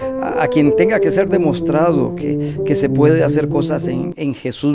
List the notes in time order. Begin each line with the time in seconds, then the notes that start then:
0.00 C4
0.31 B3
0.64 A3
0.96 G3
1.28 F3
1.58 E3
1.91 F3
2.19 D3
2.56 G3
2.86 C3
3.20 D3
3.49 E3
3.82 F3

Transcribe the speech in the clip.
a, quien tenga que ser demostrado que, que se puede hacer cosas en, en Jesús